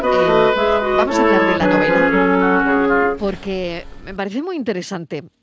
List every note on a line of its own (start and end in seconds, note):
0.00 0.25 B3
0.00 0.53 F#4
0.00 1.06 B4
0.00 0.55 D#5
0.25 0.51 A3
0.55 1.07 G#3
0.55 0.81 G#4
0.55 0.80 E5
0.80 1.07 F#4
0.80 1.06 D#5
1.07 1.35 A3
1.07 1.57 E4
1.07 1.59 A4
1.07 1.60 C#5
1.36 1.59 G#3
1.57 1.85 F#3
1.57 1.84 D4
1.57 2.37 G#4
1.57 2.09 B4
1.86 2.11 F3
1.86 3.16 C#4
2.09 2.63 F#3
2.09 2.61 A4
2.40 2.88 F#4
2.64 3.16 C#3
2.64 3.17 G#4
2.88 3.14 F4